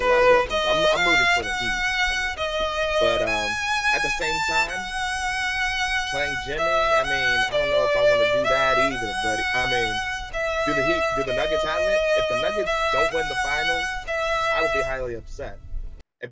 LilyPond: \new Staff \with { instrumentName = "violin" } { \time 4/4 \tempo 4 = 128 b'4 dis''4 f''4 fis''4~ | fis''4 dis''2 gis''4~ | gis''4 a''4 fis''2~ | fis''2 e''4 fis''4 |
d''2 e''4 fis''4~ | fis''2 e''2 | dis''2. e''4 | fis''2 e''2 | }